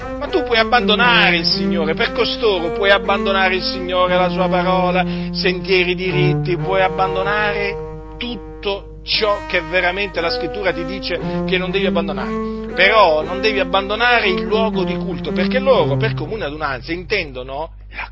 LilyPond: \new Staff \with { instrumentName = "double bass" } { \time 4/4 \tempo 4 = 118 c'8 b8 a8 g8 f4 g4 | c'4 ais4 a4 c'4 | f1 | d4 dis2.~ |
dis2 dis'2 | b4 c'4 f4 g4 | a4 b4 c'4. b8 | a8 g8 f4 g4 c4 | }